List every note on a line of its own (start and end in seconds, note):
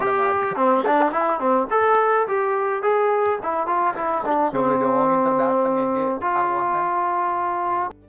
0.00 0.56 G4
0.56 0.84 C4
0.85 1.12 D4
1.12 1.39 E4
1.39 1.67 C4
1.70 2.27 A4
2.27 2.82 G4
2.82 3.39 G#4
3.42 3.66 E4
3.66 3.95 F4
3.95 4.23 E4
4.24 4.52 D4
4.52 6.21 C4
6.21 7.91 F4